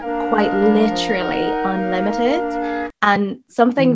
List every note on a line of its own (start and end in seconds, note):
0.00 0.29 A#3
0.00 1.16 D4
0.00 2.60 A#4
0.00 1.17 F5
0.29 0.57 G#3
0.59 0.88 G3
0.88 1.17 F3
1.16 1.75 D#3
1.16 2.32 D#4
1.16 1.73 F#5
1.73 2.90 A#3
1.73 2.88 F5
2.34 2.90 D4
2.60 2.89 G#4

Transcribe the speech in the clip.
quite literally unlimited and something mm.